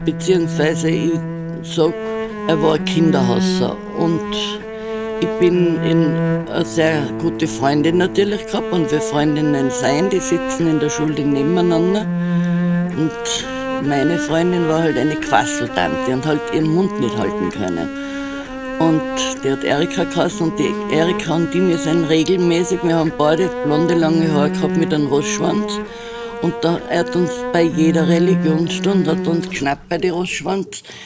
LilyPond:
\new Staff \with { instrumentName = "cello" } { \time 4/4 \tempo 4 = 65 e2 a8 gis8 fis4 | gis4 a4 e4 a,4~ | a,4 a4 b4 c'8 ais8 | a4 f4 ais8 c'8 d'8 ais8 |
dis'8 d'8 c'8 ais8 gis4 cis'4 | c'4 cis'4 gis4 cis'4 | ais4 b4 fis4 gis4 | ais4 b4 f4 fis4 | }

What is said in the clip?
beziehungsweise ich sag, er war Kinderhasser und ich bin in eine sehr gute Freundin natürlich gehabt und wir Freundinnen sein, die sitzen in der Schule nebeneinander und meine Freundin war halt eine Quasseltante und halt ihren Mund nicht halten können. Und die hat Erika geheißen und die Erika und die, wir sind regelmäßig, wir haben beide blonde, lange Haare gehabt mit einem Rostschwanz. Und da, hat uns bei jeder Religionsstunde hat uns geschnappt bei den Rostschwanz,